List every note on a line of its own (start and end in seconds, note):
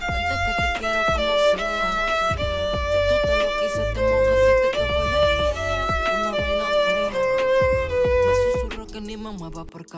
0.00 0.79 F5
0.82 1.17 E5
1.17 1.56 D5
1.57 2.36 E5
2.37 3.95 D5
3.95 4.73 C5
4.73 5.52 D5
5.55 6.32 E5
6.32 7.11 D5
7.12 7.88 C5
7.88 8.67 B4